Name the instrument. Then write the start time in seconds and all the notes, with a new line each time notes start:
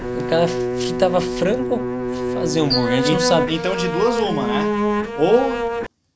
cello
0.00 B2
2.70 B3
3.50 A#3
4.26 G#3
5.04 A#3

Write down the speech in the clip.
O cara fritava frango ou fazia hambúrguer? A gente não E- sabe. Então de duas uma, né? Ou